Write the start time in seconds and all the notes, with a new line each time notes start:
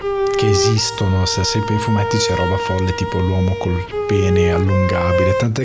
0.00 G4
0.76 A#4
3.90 G#4
4.67 C5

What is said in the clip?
che esistono, se sempre in fumetti c'è roba folle tipo l'uomo col pene allungabile, tant'è